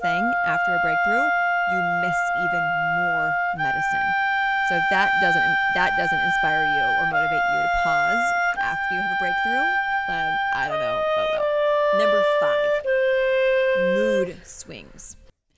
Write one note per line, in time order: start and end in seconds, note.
0.00 3.56 F5
3.56 7.12 G5
7.12 8.55 F5
8.55 10.69 G5
10.69 11.38 D#5
11.38 12.81 D5
12.83 14.26 C5